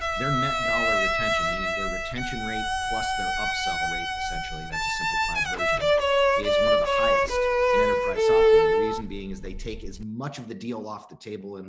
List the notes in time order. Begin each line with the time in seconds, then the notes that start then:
0.00 E5
2.17 F#5
4.71 A5
5.35 G#5
5.44 F#5
5.58 E5
5.80 D5
5.99 C#5
6.44 D5
6.85 C#5
7.29 B4
8.15 A4